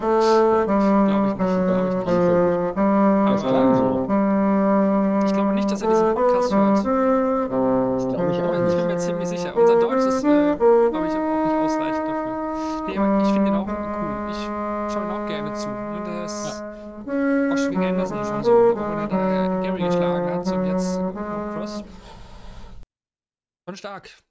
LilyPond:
\new Staff \with { instrumentName = "bassoon" } { \time 4/4 \tempo 4 = 88 a4 g4 fis4 f4 | g4 c4 g2~ | g8 a8 b8 g8 c'4 c4 | f2 ais8 c'8 d'8 ais8 |
dis'2. g4 | gis1~ | gis4 cis'4 fis8 gis8 ais8 gis8 | fis4 f4 fis4 gis4 | }